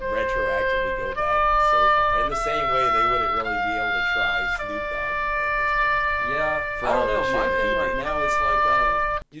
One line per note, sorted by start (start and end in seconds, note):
0.00 1.15 C5
1.15 2.30 D5
2.30 3.44 E5
3.44 4.58 F5
4.58 6.89 D5
6.90 8.04 C5
8.04 9.19 D5